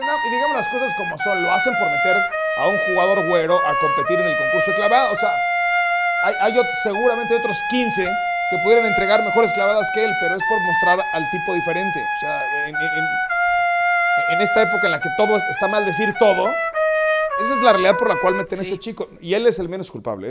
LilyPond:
\new Staff \with { instrumentName = "trumpet" } { \time 4/4 \tempo 4 = 104 ais''4 gis''4 fis''4 f''4 | dis''2 cis''4 dis''4~ | dis''4 f''2 fis''4 | gis''2 f''2~ |
f''4 fis''4 a''4 gis''4~ | gis''2 fis''4 f''4~ | f''2 fis''4 gis''4 | fis''8 e''8 dis''4 cis''4 b'4 | }